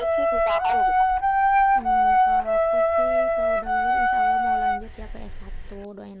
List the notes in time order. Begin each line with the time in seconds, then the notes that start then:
0.00 E5
0.58 F#5
1.20 G5
1.82 F#5
2.44 E5
3.62 F#5